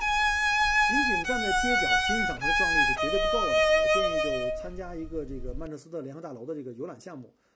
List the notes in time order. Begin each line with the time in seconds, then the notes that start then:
0.00 G#5
1.24 F#5
2.41 G#5
2.97 D#5